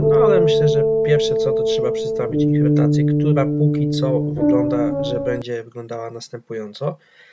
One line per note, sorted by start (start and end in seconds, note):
0.00 2.29 A3
2.29 4.36 D3
4.38 4.89 D4
4.89 5.41 C#4